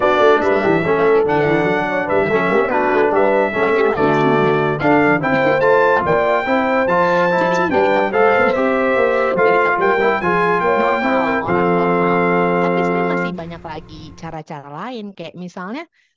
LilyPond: <<
  \new Staff \with { instrumentName = "trumpet" } { \time 4/4 \tempo 4 = 144 d''4 e''2 fis''4~ | fis''4 e''4. b'4 e''8~ | e''4. d''2 f''8~ | f''8 g''4 a''4 g''4.~ |
g''8 a''2 g''4 f''8~ | f''8 e''2 f''4 g''8~ | g''8 gis''4 g''2 f''8~ | f''1 | }
  \new Staff \with { instrumentName = "horn" } { \time 4/4 fis'4 b'8 g'8 a'2~ | a'8 cis''8 b'8 a'8 g'8 fis'4 b'8~ | b'8 a'8 g'8 fis'2 a'8~ | a'8 c''2 d''4 c''8~ |
c''2~ c''8 b'4 c''8~ | c''2.~ c''8 ais'8~ | ais'8 gis'4 cis''4 c''8 ais'8 a'8~ | a'1 | }
  \new Staff \with { instrumentName = "trombone" } { \time 4/4 d'2 cis'4 d'4~ | d'4. cis'4 d'4.~ | d'8 cis'4 a2 d'8~ | d'8 e'4 f'2 e'8~ |
e'8 f'4 e'4 d'4 a'8~ | a'8 g'2 f'4. | e'8 f'2 e'4 c'8~ | c'1 | }
  \new Staff \with { instrumentName = "tuba" } { \time 4/4 b8 a8 g8 e8 a4 d8 e8 | fis4 g8 a8 ais8 b8 a8 g8~ | g8 a4 d2 d'8~ | d'8 c'8 ais8 a4 ais4 c'8~ |
c'8 f2 g4 a8 | b8 c'4 ais4 a4 g8~ | g8 f4 ais4 c'4 f8~ | f1 | }
>>